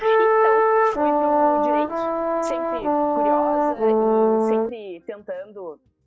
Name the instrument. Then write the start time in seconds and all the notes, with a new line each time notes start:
trombone
0.00 A4
0.95 D4
1.88 E4
2.82 D4
3.76 A3